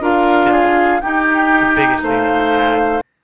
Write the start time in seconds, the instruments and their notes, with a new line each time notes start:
0.00 bassoon D4, clarinet F4, oboe A#4, flute F5
0.51 oboe G#4
1.00 clarinet D#4, bassoon D#4, oboe G4, flute G5
2.02 bassoon A3, oboe C5, flute F5